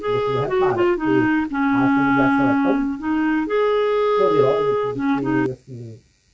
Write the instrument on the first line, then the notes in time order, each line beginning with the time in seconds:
clarinet
0.00 G#4
0.47 F#4
0.74 F4
0.96 D#4
1.50 C#4
2.99 D#4
3.46 G#4
4.95 C#4
5.21 D#4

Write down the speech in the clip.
Se você não repara, porque a cena de ação é tão poderosa que você, assim,